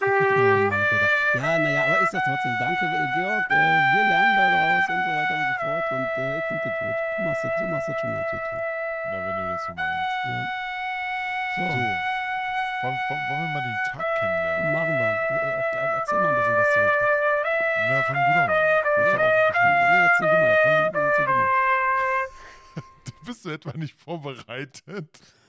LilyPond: \new Staff \with { instrumentName = "trumpet" } { \time 4/4 \tempo 4 = 86 g'4 d''4 e''4 fis''4~ | fis''4 g''2 fis''4 | e''1~ | e''2 fis''2~ |
fis''1 | e''2. d''4~ | d''4 e''4 f''8 dis''8 d''8 dis''8 | f''4 dis''4 d''8 c''4. | }